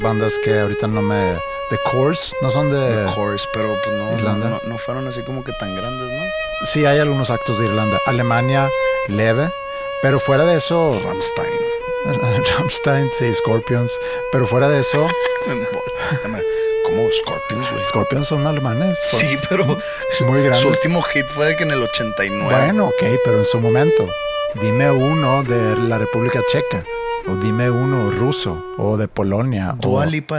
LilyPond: \new Staff \with { instrumentName = "violin" } { \time 4/4 \tempo 4 = 66 gis'4 ais'8 cis''4 c''8 cis''4~ | cis''2 dis''2 | cis''4 c''4 cis''2 | ais'4 b'4 ais'4 b'4~ |
b'2 a'4 cis''4 | d''2 c''4 d''4~ | d''8 cis''8 b'4 a'8 d''8 b'8 cis''8 | fis'8 b'4 ais'8 fis'2 | }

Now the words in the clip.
bandas que ahorita no me... The Course, no son de... The Course, pero pues no, Irlanda. no, no fueron así como que tan grandes, ¿no? Sí, hay algunos actos de Irlanda. Alemania, leve. Pero fuera de eso... Rammstein. Rammstein, sí, Scorpions. Pero fuera de eso. ¿Cómo? Scorpions, güey. Scorpions son alemanes. Sí, pero Muy grandes. su último hit fue que en el 89. Bueno, ok, pero en su momento. Dime uno de la República Checa. O dime uno ruso. O de Polonia. ¿Dua o, Lipa